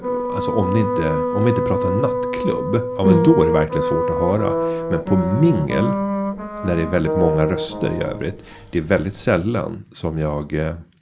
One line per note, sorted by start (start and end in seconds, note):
0.00 3.00 B3
3.00 3.67 A#3
3.68 4.35 B3
4.35 5.02 E3
5.05 5.68 F#3
5.68 6.34 G3
6.37 7.02 G#3
7.02 7.68 D#3
7.68 8.34 G#2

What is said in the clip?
Alltså om det inte om vi inte pratar nattklubb. Ja men då är det verkligen svårt att höra. Men på mingel. När det är väldigt många röster i övrigt. Det är väldigt sällan som jag